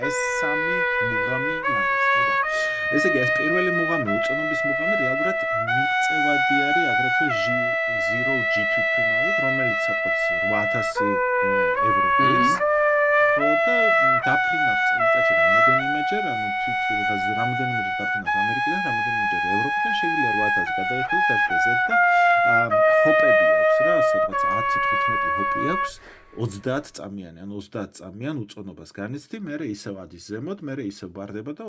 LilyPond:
\new Staff \with { instrumentName = "trumpet" } { \time 4/4 \tempo 4 = 74 b'2 cis''4 dis''4~ | dis''4 e''2 fis''4~ | fis''4 e''2.~ | e''4. b'4 cis''4 d''8~ |
d''8 e''4 fis''4 e''4 fis''8~ | fis''2~ fis''8 gis''4.~ | gis''4. fis''8 gis''8 fis''8 f''4 | dis''2 cis''2 | }